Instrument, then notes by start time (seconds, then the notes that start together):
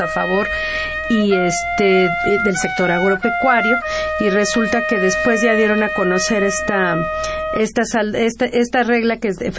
trumpet
0.00 D#5
1.30 F5
2.53 F#5
3.21 F5
3.81 D#5